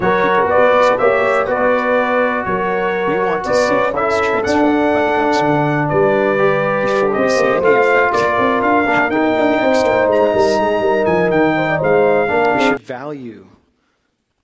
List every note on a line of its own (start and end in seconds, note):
0.00 0.45 F#3
0.00 0.99 F#4
0.00 0.51 A#4
0.00 0.47 C#5
0.45 0.94 B3
0.45 0.99 B4
0.45 0.98 D5
0.98 1.47 A#3
0.98 1.47 G4
0.98 1.46 C#5
0.98 1.47 E5
1.46 2.45 B3
1.46 3.92 F#4
1.46 2.44 B4
1.46 2.45 D5
2.45 3.44 F#3
2.45 3.44 A#4
2.45 3.43 C#5
3.44 3.67 B3
3.44 3.93 B4
3.44 3.94 D5
3.67 4.41 C#4
3.93 4.42 E4
3.93 5.89 A4
3.93 4.43 E5
4.43 6.38 D4
4.43 5.40 D4
4.43 5.88 F#5
5.40 5.89 D3
5.88 7.15 G3
5.88 7.12 B4
5.88 7.11 D5
6.38 7.61 G4
7.12 7.36 C4
7.12 8.10 C5
7.12 7.61 D#5
7.36 7.60 A#3
7.60 8.10 A3
7.60 8.84 F4
7.60 8.12 F5
8.12 8.37 A#3
8.12 9.60 A#4
8.12 8.61 D5
8.38 8.62 C4
8.62 8.86 D4
8.62 9.10 F5
8.86 9.09 A#3
8.86 9.10 D4
9.09 9.33 D#4
9.09 12.27 D#4
9.09 10.08 G5
9.38 9.61 D4
9.60 9.83 C4
9.60 10.33 C5
9.83 10.06 A#3
10.06 10.31 G#3
10.06 11.05 A#5
10.33 10.58 G3
10.33 10.58 A#4
10.58 10.79 G#3
10.58 10.81 G#4
10.79 11.04 G3
10.79 11.55 A#4
11.05 11.31 F3
11.05 11.30 G#5
11.30 11.80 D#3
11.30 11.80 G5
11.55 11.68 C5
11.68 11.78 D5
11.78 12.29 G#3
11.78 12.27 C5
11.78 12.77 F5
12.27 12.54 A#3
12.27 12.76 D4
12.27 12.55 A#4
12.55 12.77 C4
12.55 12.77 G#4